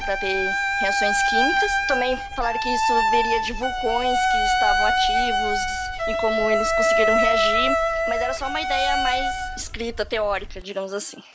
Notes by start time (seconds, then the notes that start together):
0.00 G5
2.42 A5
3.62 F#5
5.98 E5
8.41 F#5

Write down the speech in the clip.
para ter reações químicas. Também falaram que isso viria de vulcões que estavam ativos e como eles conseguiram reagir, mas era só uma ideia mais escrita, teórica, digamos assim.